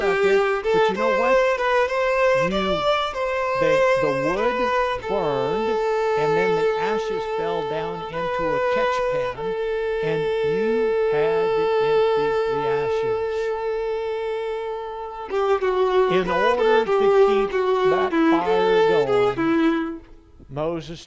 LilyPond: \new Staff \with { instrumentName = "violin" } { \time 4/4 \tempo 4 = 96 g'4 a'8 c''4 b'8 c''4 | d''4 c''2 b'4 | a'1~ | a'4 b'2 a'4~ |
a'1~ | a'1~ | a'8 g'8 fis'4 b'8 a'8 g'4 | fis'4 e'8 a'4 gis'8 e'4 | }